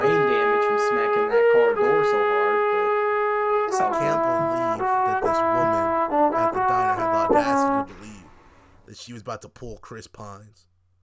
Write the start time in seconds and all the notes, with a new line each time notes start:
0.00 G#4
1.30 A#4
1.75 G#4
3.71 F#4
3.91 E4
4.79 F#4
5.24 E4
6.10 D4
6.31 E4
6.53 F#4
6.97 E4
7.32 D4
7.42 C#4